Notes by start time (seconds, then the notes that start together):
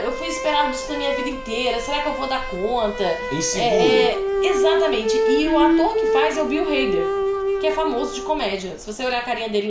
0.00 C5
0.88 B4
1.32 C5
2.77 B4
3.67 A4
4.12 G4
5.01 A4
5.44 E4
5.89 A4
6.33 G4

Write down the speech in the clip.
eu fui esperado disso na minha vida inteira. Será que eu vou dar conta? Inseguro. É, é, exatamente. E o ator que faz é o Bill Hader, que é famoso de comédia. Se você olhar a carinha dele